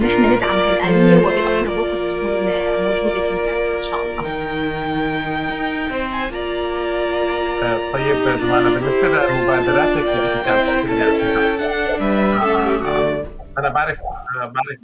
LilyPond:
<<
  \new Staff \with { instrumentName = "violin" } { \time 4/4 \tempo 4 = 145 ais'4 d''4 c''2 | d''1~ | d''2~ d''16 g''4.~ g''16~ | g''2~ g''8. gis''8 ais''8.~ |
ais''1~ | ais''2~ ais''16 a''4.~ a''16~ | a''16 g''2 a''8. g''4 | fis''4 e''2 d''4 | }
  \new Staff \with { instrumentName = "violin" } { \time 4/4 f'4 ais'4 a'4 c''4 | ais'1~ | ais'1~ | ais'2~ ais'16 c''4 d''8.~ |
d''2.~ d''16 dis''8.~ | dis''16 d''4 c''2 d''8.~ | d''4~ d''16 c''8 ais'16 c''16 a'4.~ a'16~ | a'4 b'4 a'8 g'8 fis'4 | }
  \new Staff \with { instrumentName = "viola" } { \time 4/4 d'4 f'2.~ | f'1~ | f'2~ f'16 dis'4.~ dis'16~ | dis'2.~ dis'16 f'8.~ |
f'2.~ f'16 g'8.~ | g'16 f'4 g'4 f'4.~ f'16~ | f'4~ f'16 e'2~ e'8. | d'2 cis'4 a4 | }
  \new Staff \with { instrumentName = "cello" } { \time 4/4 ais,4 ais4 f4 a4 | ais1~ | ais2~ ais16 dis4.~ dis16~ | dis4~ dis16 dis'4 c'4 ais8.~ |
ais2.~ ais16 dis'8.~ | dis'16 d'4 e'4 f'4 d'8.~ | d'16 ais4 c'4 cis'4.~ cis'16 | d'4 g4 a4 d4 | }
>>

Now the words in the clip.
نحن ندعم هالآلية وبأقرب وقت تكون موجودة في مدارسنا إن شاء الله. آه، طيب جمانة بالنسبة لمبادراتك اللي انت عم تشتغلي عليها أنا بعرف بعرف